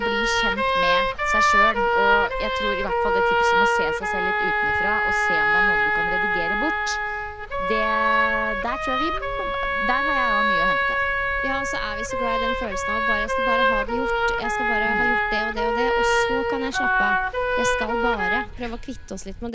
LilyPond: \new Staff \with { instrumentName = "oboe" } { \time 4/4 \tempo 4 = 104 ais'4 c''4 d''4 ais'4 | c''4 ais'2 gis'4~ | gis'1~ | gis'4 cis''2 dis''4 |
cis''1~ | cis''4 c''4 cis''4 c''4 | ais'4 gis'2 ais'4~ | ais'4 fis'4 b'4 ais'8 gis'8 | }